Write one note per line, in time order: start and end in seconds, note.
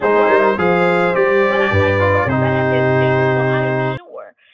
0.00 0.28 G#3
0.00 0.57 D#4
0.00 0.28 G#4
0.00 0.58 C5
0.28 0.56 G3
0.28 0.57 A#4
0.57 1.14 F3
0.57 1.14 G#4
0.57 1.71 C5
0.57 1.15 F5
1.14 1.70 G3
1.14 1.99 G4
1.14 2.28 D5
1.70 2.26 G2
1.70 2.25 B4
1.99 2.28 F4
2.25 3.97 C3
2.25 3.97 D#4
2.25 3.96 G4
2.25 3.97 C5